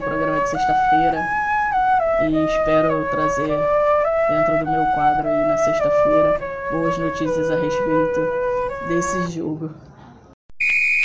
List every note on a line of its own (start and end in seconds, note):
0.00 0.54 C#5
0.54 1.12 F#5
1.14 1.72 G#5
1.72 1.99 F#5
1.99 2.28 E5
2.32 2.89 D#5
2.89 3.47 C#5
3.48 4.04 D5
4.04 4.62 E5
4.64 5.22 F#5
5.23 5.79 E5
5.79 6.37 D5
6.39 7.24 C#5
7.24 8.69 B4
8.69 9.27 C#5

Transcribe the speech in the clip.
programa de sexta-feira. E espero trazer dentro do meu quadro aí na sexta-feira boas notícias a respeito desse jogo.